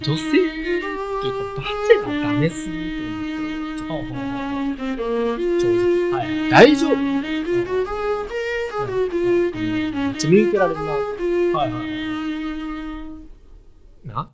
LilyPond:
\new Staff \with { instrumentName = "viola" } { \time 4/4 \tempo 4 = 145 dis'4. f'8 g'2 | gis'4 d'4 dis'2~ | dis'2 cis'4. c'8 | ais4 f'2 dis'4 |
cis'4. dis'8 f'8 fis'8 gis'4 | ais'4 gis'8 fis'8 f'4 dis'4 | cis'8 dis'8 f'8 g'8 gis'4 f'4 | dis'1 | }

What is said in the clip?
女性っていうかバチェラーダメすぎって思ってる俺は。ちょっと。ほうほうほうほう。正直。はいはい。大丈夫みたいな。うんうんうんがうん。めっちゃ見受けられるなと思はいはうない